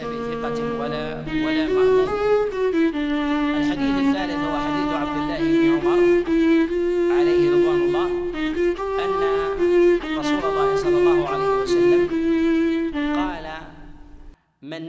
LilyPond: \new Staff \with { instrumentName = "viola" } { \time 4/4 \tempo 4 = 144 ais2. dis'4 | fis'4 gis'4 fis'8 e'8 d'4~ | d'4 cis'4 d'2~ | d'4 e'4 f'4 e'4 |
f'1 | dis'8 f'8 g'2 f'4 | dis'8 d'8 g'4 f'4 g'4 | f'4 e'2 d'4 | }